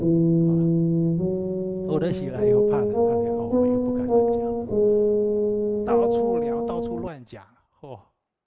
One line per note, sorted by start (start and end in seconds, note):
0.00 1.18 E3
1.18 2.35 F#3
2.36 2.93 G#3
2.93 3.50 A#3
3.50 4.08 B3
4.08 4.67 A#3
4.70 5.87 G#3
5.87 7.04 A#3